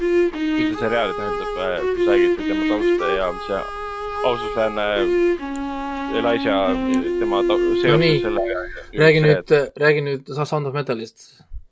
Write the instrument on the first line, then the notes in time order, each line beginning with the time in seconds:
viola
0.00 F4
0.34 D#4
0.73 G#4
1.77 F#4
1.95 F4
2.39 D#4
2.80 F4
2.99 G4
3.21 G#4
4.96 F4
5.39 C#4
6.63 C4
7.02 F4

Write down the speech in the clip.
või seda seriaali tähendab, kus räägiti tema tausta ja see aususväärne Elijah, tema seostus No selle. räägi nüüd, räägi nüüd Sound of Metalist.